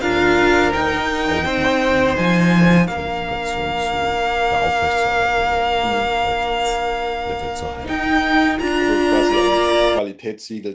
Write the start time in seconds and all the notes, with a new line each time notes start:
0.00 D4 F4 A#4 F5
0.73 D#4 G5
1.44 C4 C5
2.16 F3 G#5
2.86 A#3 D4 A#4 F5
7.85 D#4 G5
8.58 D4 F4 A#5
9.31 A#3 D5